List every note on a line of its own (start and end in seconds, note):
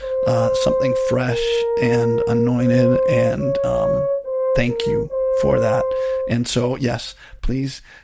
0.00 1.27 C5
1.27 2.55 A#4
2.56 3.37 C5
3.37 4.22 C#5
4.24 4.66 C5
4.66 5.09 A#4
5.09 6.37 C5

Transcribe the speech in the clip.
uh, something fresh and anointed, and um, thank you for that. And so yes, please